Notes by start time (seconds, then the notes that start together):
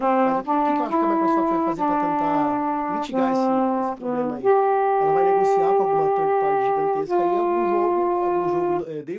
0.00 C4
0.45 D4
0.88 E4
1.75 D4
3.08 C4
3.97 B3
4.41 G4
7.04 F4